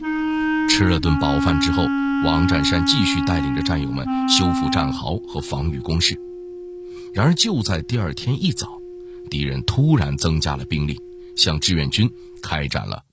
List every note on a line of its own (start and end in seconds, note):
0.00 1.00 D#4
1.00 4.00 C#4
4.02 4.99 C4
4.99 12.49 F4